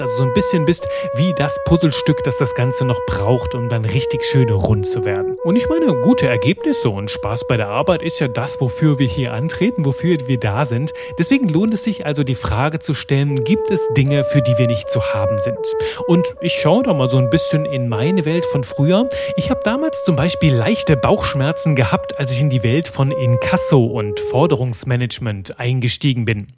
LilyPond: \new Staff \with { instrumentName = "horn" } { \time 4/4 \tempo 4 = 78 b'4 cis''4. b'4.~ | b'4 ais'4 fis'4 b'4~ | b'8 ais'8 b'2.~ | b'1~ |
b'4~ b'16 a'4 d''4 cis''8.~ | cis''16 a'8 b'8 cis''2 a'8 b'16~ | b'16 cis''2.~ cis''8.~ | cis''2 c''4 gis'4 | }